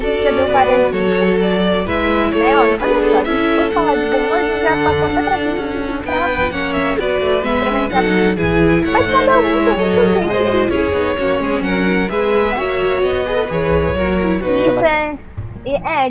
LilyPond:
<<
  \new Staff \with { instrumentName = "violin" } { \time 4/4 \tempo 4 = 129 d''2 cis''4 d''4 | e''4 cis''4 b'8 a'8 e''4 | fis''1~ | fis''4 g''4 fis''8 e''8 d''4 |
e''4 fis''4 gis''4 fis''4 | e''4 dis''2 cis''4~ | cis''4 fis''4 e''2 | dis''4 cis''2 b'4 | }
  \new Staff \with { instrumentName = "violin" } { \time 4/4 a'4 b'4 a'2 | b'4 a'4 gis'4 a'4~ | a'1~ | a'4 b'4 cis''4 b'4~ |
b'4 a'4 gis'4 cis''8 c''8 | cis''2 c''4 gis'4 | fis'8 gis'8 ais'4 b'4 cis''4~ | cis''8 b'4. ais'4 fis'4 | }
  \new Staff \with { instrumentName = "viola" } { \time 4/4 fis'1 | e'2 d'4 e'4 | d'1~ | d'2 cis'4 fis'4 |
b8 cis'8 dis'4 e'4. dis'8 | e'4 a'4 gis'8 fis'8 e'8 dis'8 | cis'2 gis'4 fis'4~ | fis'8 gis'16 a'16 gis'4 fis'8 e'8 dis'4 | }
  \new Staff \with { instrumentName = "cello" } { \time 4/4 d'8 cis'8 b4 fis2 | gis4 a4 b4 cis'4 | d'2 d4 d'4 | cis'4 b4 ais4 b8 a8 |
gis4 fis4 e4 a4~ | a8 gis8 fis4 gis4 cis'8 b8 | ais8 gis8 fis4 gis4 ais4 | b4 e4 fis4 b,4 | }
>>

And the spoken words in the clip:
gente já deu várias dicas né? Olha só, a gente foi falar de bom humor, a gente já passou até para vídeo de cravo, experimento travessia. Mas cada um tem o seu jeito ah, é. de, de, né? E isso é, é